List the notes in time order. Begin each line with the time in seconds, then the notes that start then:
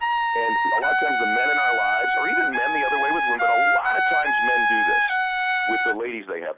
0.00 A#5
0.82 F#5
2.52 G#5
3.38 F5
3.84 F#5
4.24 G#5
5.08 F#5